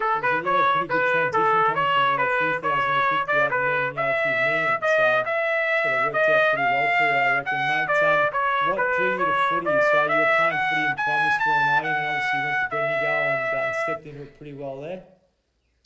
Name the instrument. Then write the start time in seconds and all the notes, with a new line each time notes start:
trumpet
0.00 A4
0.22 B4
0.44 C#5
0.89 B4
1.33 A4
1.74 C#5
2.17 B4
2.62 C#5
3.27 D5
3.50 B4
3.96 E5
4.81 D#5
5.25 E5
6.13 D#5
6.56 F5
7.45 F#5
7.87 D5
8.32 C#5
8.76 B4
9.18 C#5
9.65 D5
10.08 E5
10.50 F#5
10.96 G#5
11.39 A5
11.83 F#5
12.70 E5